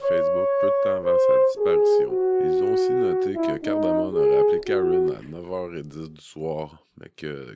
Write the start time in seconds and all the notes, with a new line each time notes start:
0.00 C#5
1.03 C5
1.56 G#4
2.08 F#4
3.34 E4
3.62 D#4
4.11 G#4
4.66 F#4